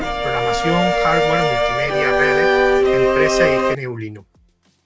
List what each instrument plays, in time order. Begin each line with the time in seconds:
0.00 cello A#3, viola A#4, violin D5 F5
1.88 cello B3, viola G4, violin G5
2.81 cello C4, violin C5 D#5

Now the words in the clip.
programación hardware multimedia redes empresa y GNU Linux.